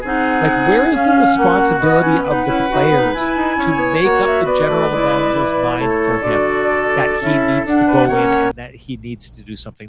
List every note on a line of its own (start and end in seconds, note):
0.00 0.90 C4
0.00 0.92 D#4
0.00 1.32 G#4
0.00 0.93 F#5
0.90 1.34 C#4
0.90 1.79 C#4
0.90 1.35 F5
1.35 1.79 A#3
1.35 2.24 F#4
1.35 1.79 F#5
1.79 2.01 B3
1.79 2.45 B3
1.79 2.00 D#5
2.00 2.26 C#4
2.00 2.22 G#5
2.24 2.46 D#4
2.24 3.56 B4
2.24 3.13 F#5
2.46 2.68 C#4
2.46 2.68 E4
2.69 2.89 D#4
2.69 2.91 F#4
2.89 3.11 B3
2.89 3.14 D#4
3.13 3.36 E4
3.13 4.01 E4
3.13 4.01 G#5
3.36 3.57 D#4
3.57 3.75 C#4
3.57 4.44 C#5
3.75 3.97 B3
4.01 4.43 A#3
4.01 4.89 F#4
4.01 4.23 F#5
4.25 4.46 E5
4.43 4.65 B3
4.43 5.77 B4
4.43 5.78 D5
4.69 4.90 A3
4.90 5.33 G#3
4.90 6.23 E4
5.33 5.77 E3
5.78 6.19 A3
5.78 7.86 A4
5.78 6.22 C#5
6.19 7.19 D3
6.19 7.21 F#4
6.19 7.21 D5
7.20 7.64 C#4
7.20 7.65 E4
7.20 7.66 E5
7.65 8.09 D4
7.65 8.11 D4
7.65 8.51 F#5
7.86 8.08 B4
8.08 8.51 A#3
8.08 8.51 C#4
8.08 8.51 C#5